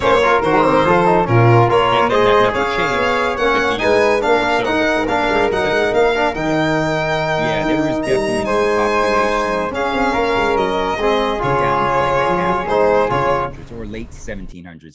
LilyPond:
<<
  \new Staff \with { instrumentName = "violin" } { \time 4/4 \tempo 4 = 142 cis''4 c''2 ais'4 | cis''4 dis''4 f''2 | fis''4 gis''4 f''4 fis''4 | f''4 fis''4 f''4 g''4~ |
g''2. ais''4 | gis''2. f''4~ | f''4 dis''2 cis''4~ | cis''2 c''4 cis''4 | }
  \new Staff \with { instrumentName = "flute" } { \time 4/4 c''8 ais'4. a'4 f'4 | ais'4 c''4 cis''2~ | cis''4 b'4 ais'2~ | ais'1~ |
ais'1 | c''2. gis'4 | ais'2 gis'2~ | gis'1 | }
  \new Staff \with { instrumentName = "trombone" } { \time 4/4 cis'8 f'8 fis'8 c'8 f'8 dis'8 cis'4 | f'4 gis'2. | cis'4 dis'4 d'4 dis'4 | d'4 dis'4. d'8 dis'4~ |
dis'1~ | dis'2. cis'4~ | cis'2 c'4 f'4~ | f'2 dis'4 f'4 | }
  \new Staff \with { instrumentName = "tuba" } { \time 4/4 ais4 dis4 f4 ais,4 | ais4 gis4 cis'4 b4 | ais4 gis4 ais4 dis'4 | ais8 gis8 fis8 gis8 ais4 dis4~ |
dis2 dis'4 g4 | gis2. cis'8 c'8 | ais8 gis8 fis4 gis4 cis4~ | cis4 f8 fis8 gis4 cis4 | }
>>